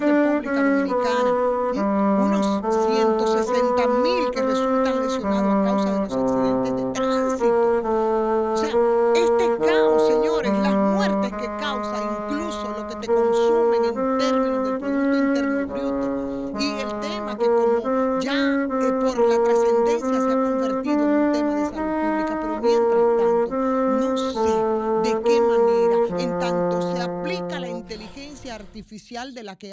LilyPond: \new Staff \with { instrumentName = "bassoon" } { \time 4/4 \tempo 4 = 69 d'8 cis'8 b4 g4 a4 | b4 c'4 g4 c4 | c'8 ais8 a4 ais4 dis4 | g4 gis2 ais4 |
c'4 cis'4 cis4 gis4 | ais8 c'8 cis'8 c'8 ais4 c'4 | d'4 dis'4 ais4 c'4 | a4 ais4 f2 | }